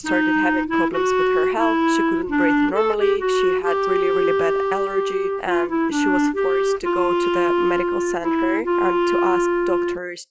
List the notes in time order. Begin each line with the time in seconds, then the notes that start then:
0.03 D#4
0.68 E4
0.91 F#4
1.55 E4
2.29 D4
2.72 A4
2.98 G4
3.18 F#4
3.61 G4
5.46 F4
5.68 E4
5.90 D4
6.33 G4
6.82 F4
8.19 E4
8.63 F4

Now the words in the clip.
started having problems with her health. She couldn't breathe normally. She had really, really bad allergy and she was forced to go to the medical center and to ask doctors